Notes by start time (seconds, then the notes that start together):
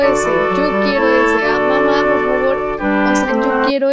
0.00 D3 F#4 A4 D5
0.23 E3
0.49 F#3
0.70 G3
0.93 A3 E4 C#5
1.39 D3 F#4 D5
2.77 G3 D4 G4 B4
3.26 A3 C4 C5
3.48 F#4